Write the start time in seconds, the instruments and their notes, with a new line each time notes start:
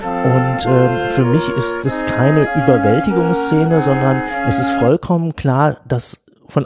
0.00 bassoon F3, clarinet C4, oboe A4, flute F5
0.61 bassoon A3, clarinet F4, oboe C5
1.22 bassoon A#3, oboe A#4, flute C#5
1.84 bassoon C4, clarinet D#4, oboe G#4, flute D#5
2.44 bassoon C#4, clarinet C#4, flute F5
3.08 bassoon A#3, oboe A#4, flute F#5
3.68 bassoon C4, clarinet D#4, oboe G#4
4.29 bassoon C#4, clarinet C#4, flute F5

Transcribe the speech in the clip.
Und ähm, für mich ist es keine Überwältigungsszene, sondern es ist vollkommen klar, dass von